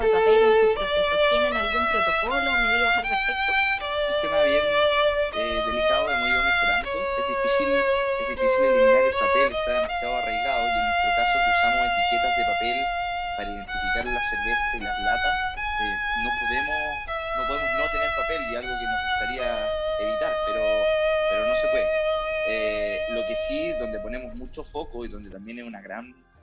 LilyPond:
\new Staff \with { instrumentName = "violin" } { \time 4/4 \tempo 4 = 79 a'4 d''4 e''4 f''4 | g''4 d''2 dis''4 | f''4 cis''2 c''4 | cis''8 dis''8 f''2.~ |
f''2 fis''8 gis''4 fis''8~ | fis''8 gis''2 e''4.~ | e''8 fis''4 dis''2~ dis''8~ | dis''1 | }